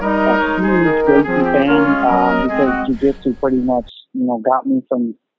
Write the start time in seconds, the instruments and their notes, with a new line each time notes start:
0.00 bassoon G3, clarinet D#4, oboe A#4, flute D#5
0.39 bassoon G#3, flute C#5
0.62 oboe G#4, flute C5
0.82 bassoon D#3, flute A#4
1.04 clarinet C#4, oboe G4
1.23 bassoon F3, clarinet C4, oboe G#4, flute G#4
1.44 oboe G4
1.64 bassoon A#3, clarinet C#4, oboe F4, flute C#5
1.86 bassoon G#3
2.07 bassoon F#3, oboe A#4, flute D#5
2.47 bassoon G#3, clarinet C4, oboe G#4
2.66 oboe F#4